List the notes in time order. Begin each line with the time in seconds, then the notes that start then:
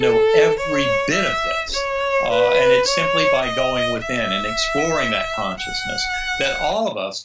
0.00 A4
0.57 C#5
1.10 E5
1.73 C#5
2.30 B4
2.85 C#5
3.41 D#5
4.01 E5
5.57 F#5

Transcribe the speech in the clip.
know every bit of this. Uh, and it's simply by going within and exploring that consciousness that all of us